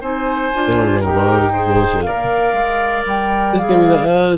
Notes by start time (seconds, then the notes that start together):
0.00 C4 D#4 C5 G#5
0.53 D4 F4
1.00 D#4 G4 A#4 G5
1.52 G#4 C5
2.01 A#3 A#4 D5 F5
2.52 G#3
3.05 G3 G5
3.58 G#4 F5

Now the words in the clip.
They want to bring up all this bullshit. Just give me the uh.